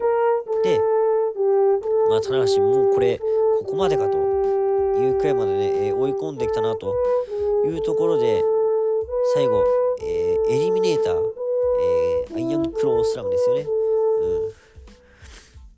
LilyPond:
\new Staff \with { instrumentName = "horn" } { \time 4/4 \tempo 4 = 132 ais'4 a'2 g'4 | a'4 g'2 a'4 | g'1~ | g'2 a'4 b'4 |
gis'4 a'2. | b'2 a'2~ | a'4 b'2 e'4 | a'4 b'4 a'2 | }